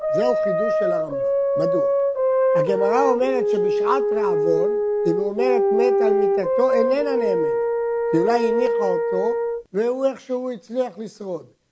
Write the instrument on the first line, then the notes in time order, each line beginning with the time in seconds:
horn
0.00 D#5
1.09 C#5
2.15 C5
2.66 A#4
3.21 G#4
5.35 G4
6.42 C5
6.97 A#4